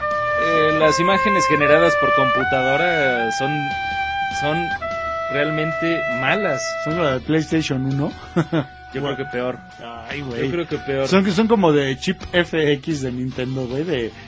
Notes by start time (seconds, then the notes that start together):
0.00 D5
0.80 C5
1.60 D5
2.40 F#5
3.18 G5
4.80 E5
7.17 F#5